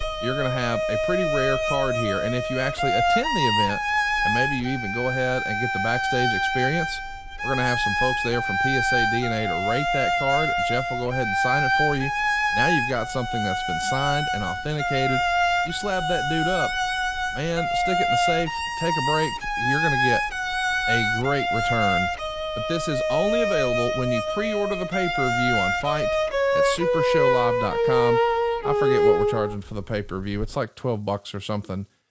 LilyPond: \new Staff \with { instrumentName = "violin" } { \time 4/4 \tempo 4 = 65 dis''2. f''8 ais''8 | gis''4 g''2. | gis''4 g''4 f''2 | g''4 gis''4 fis''2 |
f''4 fis''2 f''4 | ais''4 gis''4 fis''4 f''4 | dis''2. f''4 | dis''8 cis''8 b'4 ais'4 gis'4 | }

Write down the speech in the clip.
You're going to have a pretty rare card here. And if you actually attend the event and maybe you even go ahead and get the backstage experience, we're going to have some folks there from PSA DNA to rate that card. Jeff will go ahead and sign it for you. Now you've got something that's been signed and authenticated. You slab that dude up, man, stick it in the safe, take a break. You're going to get a great return. But this is only available when you pre order the pay per view on FITE at supershowlive.com. I forget what we're charging for the pay per view. It's like 12 bucks or something.